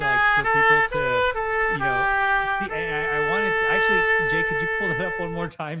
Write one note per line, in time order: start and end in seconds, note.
0.00 0.43 G#4
0.43 0.88 A4
0.91 1.34 B4
1.34 1.79 A4
1.79 2.68 G4
2.68 5.48 A4